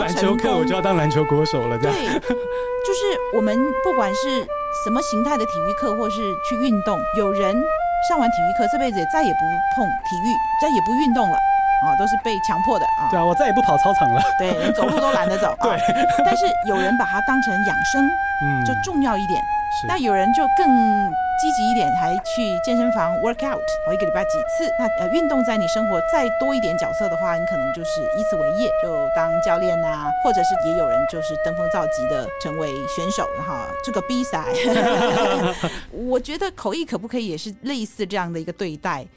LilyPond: \new Staff \with { instrumentName = "flute" } { \time 4/4 \tempo 4 = 54 a'2 b'4 c''4 | d''2 dis''8 d''16 dis''16 f''4 | g''4 a''4 g''4 a''4 | g''4 dis''4 f''4 g''4~ |
g''4 gis''4 g''4 fis''4 | e''4 dis''4 e''2~ | e''4 dis''4 e''4 fis''8 e''8 | dis''4 cis''2 b'4 | }